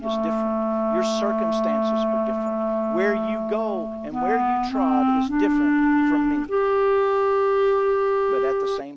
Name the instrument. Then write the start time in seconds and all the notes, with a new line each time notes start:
clarinet
0.00 A3
4.11 B3
4.69 C4
5.28 D4
6.48 G4